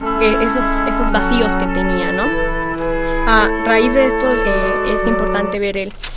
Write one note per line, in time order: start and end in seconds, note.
0.00 0.55 A3
0.00 2.20 C#4
0.00 1.11 E4
0.00 2.21 A4
0.58 1.12 G#3
1.11 2.21 F#3
1.11 1.66 F#4
1.66 2.78 A4
2.21 3.31 E3
2.21 4.46 E4
2.21 3.34 B4
2.78 3.33 G#4
3.31 4.42 A3
3.31 5.55 A4
3.31 4.44 C#5
4.44 5.00 G#3
4.44 5.55 F#4
4.44 5.55 D5
5.01 5.55 F#3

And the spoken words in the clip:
eh, esos, esos vacíos que tenía, ¿no? A raíz de esto eh, es importante ver el